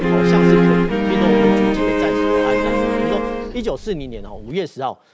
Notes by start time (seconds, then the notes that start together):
0.00 F3 C4 F4 G#4
0.89 G3 A#3 D#4 A#4
1.74 G#3 C5
2.64 A#3